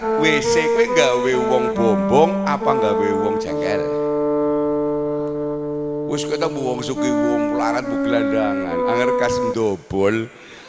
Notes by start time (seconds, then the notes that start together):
0.00 A3
0.42 A#3
0.85 B3
1.31 A3
1.74 G3
2.58 A3
3.44 D3
6.94 D4
7.81 C#4
8.67 B3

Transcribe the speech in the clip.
WC kue gawe wong bombong apa gawe wong jengkel? Wis kita wong suki wong pularat bu gelandangan, anger kas ndobol